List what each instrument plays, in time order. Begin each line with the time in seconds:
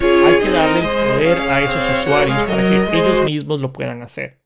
0.00 cello C#4, viola F4, violin G#4 C#5
0.39 cello C4, viola D#4, violin D#5
0.61 violin A#4
0.80 cello G#3, viola G#4, violin C5
1.21 cello C#4, violin C#5 F5
1.65 cello C4
2.05 cello A#3, viola F#4, violin F#5
2.27 cello G#3, viola G#4, violin F5
2.46 cello F#3, viola A#4, violin D#5
2.86 cello G#3, viola G#4, violin C5
3.09 viola F#4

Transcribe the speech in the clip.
hay que darle el poder a esos usuarios para que ellos mismos lo puedan hacer.